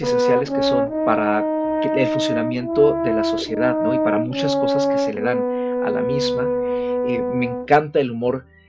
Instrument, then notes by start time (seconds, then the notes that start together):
horn
0.01 B3
0.44 C#4
0.86 D#4
2.59 E4
3.46 D#4
4.27 C#4
5.12 B3